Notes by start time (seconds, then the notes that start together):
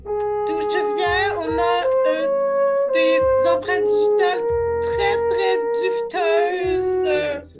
0.05 G#4
1.44 A#4
1.81 C5
2.16 C#5
2.88 C5
3.63 G#4
4.32 A#4
6.14 G#4
6.49 F#4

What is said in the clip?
d'où je viens, on a euh, des empreintes digitales très, très duveteuses. euh.